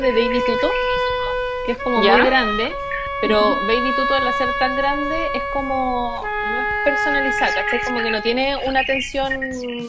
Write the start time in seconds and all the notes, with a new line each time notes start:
0.00 B4
1.78 C#5
2.23 D#5
2.69 C#5
6.21 G#4